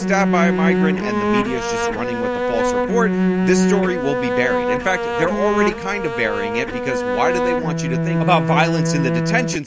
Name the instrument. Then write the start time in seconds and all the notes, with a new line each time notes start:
cello
0.00 F#3
1.00 G#3
1.45 A#3
1.94 B3
2.88 F#3
3.85 B3
4.81 A#3
5.28 G#3
5.72 A#3
6.70 B3
7.62 E3